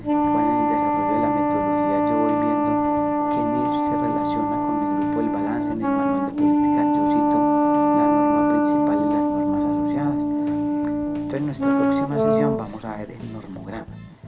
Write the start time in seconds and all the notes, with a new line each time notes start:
0.00 D4
5.77 C#4
6.30 D4
11.55 C#4
12.09 A3